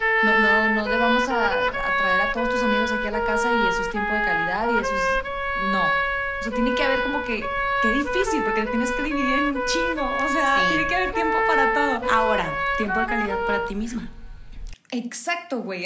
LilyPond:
\new Staff \with { instrumentName = "oboe" } { \time 4/4 \tempo 4 = 140 a'2 b'4 ais'8 b'8 | cis''4. b'4.~ b'16 ais'8.~ | ais'4~ ais'16 gis'4. ais'8 c''8.~ | c''16 cis''2. b'8.~ |
b'4~ b'16 cis''4. b'8 a'8.~ | a'16 b'4 cis''4 b'4 cis''8.~ | cis''2 a'2 | b'4 cis''4 fis'8 gis'8 ais'4 | }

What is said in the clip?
no, no, no debamos a, a, traer a todos tus amigos aquí a la casa y eso es tiempo de calidad y eso es. No. O sea, tiene que haber como que. Qué difícil, porque te tienes que dividir en un chingo. O sea, Sí. tiene que haber tiempo para todo. Ahora, tiempo de calidad para ti misma. Exacto, güey.